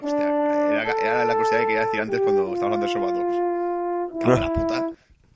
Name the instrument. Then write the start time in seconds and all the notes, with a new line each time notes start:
horn
0.01 D4
0.83 A4
2.08 G4
2.46 F4
4.10 E4